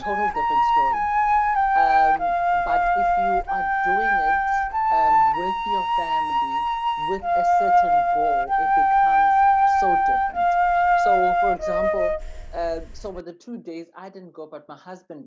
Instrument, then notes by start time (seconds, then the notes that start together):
flute
0.00 G#5
0.34 A#5
0.92 G#5
1.55 G5
2.18 F5
3.46 G5
4.71 A5
5.33 A#5
7.20 F5
8.45 G5
10.32 F5
11.58 D#5